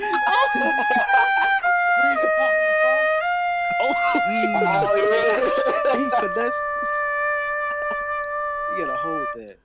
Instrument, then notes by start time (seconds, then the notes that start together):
trumpet
0.00 G#5
1.07 G5
1.62 F5
2.15 D#5
3.20 F5
4.85 D#5
5.40 D5